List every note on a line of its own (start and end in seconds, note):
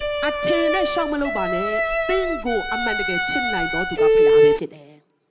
0.00 1.21 D5
1.24 2.45 E5
2.45 3.97 F#5
3.97 4.58 A4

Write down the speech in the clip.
အထင်နဲ့ရှောက်မလုပ်ပါနဲ့သင်ကိုအမှန်တကယ်ချစ်နိုင်တော်သူကဖရားပဲဖြစ်တယ်